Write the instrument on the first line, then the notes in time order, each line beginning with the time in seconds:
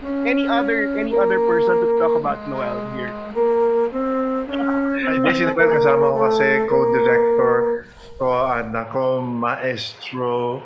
bassoon
0.00 C#4
1.10 A#3
2.24 G#3
3.34 A#3
3.91 C4
4.46 C#4
5.01 C4
5.58 A#3
6.13 A3
6.67 A#3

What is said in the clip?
Any other any other person to talk about Noel here? Hindi, si Noel kasama ko kasi co-director ko at ako maestro